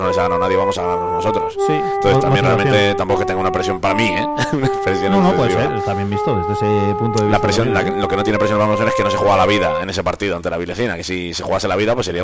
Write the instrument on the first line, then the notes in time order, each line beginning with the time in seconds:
saxophone
0.00 B4
0.76 A4
1.52 G4
3.02 F#4
3.80 D4
4.56 G4
6.07 G#4
7.60 G4
8.33 C5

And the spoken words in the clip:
no les ha ganado nadie, vamos a ganarnos nosotros. Sí, Entonces también. Realmente tampoco que tenga una presión para mí, ¿eh? Una presión No, no, puede excesiva. ser, está bien visto desde ese punto de vista. La presión, la lo que no tiene presión Soria es que no se juega la vida en ese partido ante la Vilecina, que si se jugase la vida pues sería